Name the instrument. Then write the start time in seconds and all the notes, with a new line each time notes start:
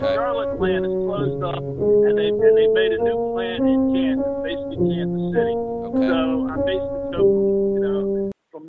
tuba
0.00 C#4
0.59 F#3
1.17 C#3
1.79 G#3
2.38 A3
2.98 A#3
3.57 C4
4.16 C#4
4.78 F3
5.34 A#3
5.92 C4
6.55 C#4
7.17 G3